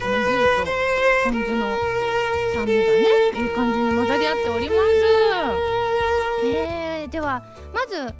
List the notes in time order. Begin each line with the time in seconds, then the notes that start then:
0.00 B4
0.65 C5
1.32 A#4
2.65 A4
3.34 A#4
4.68 A4
5.34 A#4